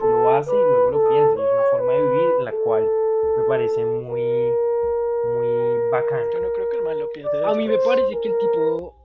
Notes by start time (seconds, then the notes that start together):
0.00 A4
0.47 B4
0.91 A4
1.36 C#5
1.78 B4
2.49 A4
4.07 A#4
7.23 D5
7.67 C5
8.12 A#4